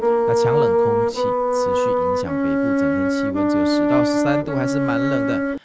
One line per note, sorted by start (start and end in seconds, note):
0.00 1.11 A#3
1.14 2.24 B3
2.24 3.33 C#4
3.33 4.44 D4
4.45 5.57 C#4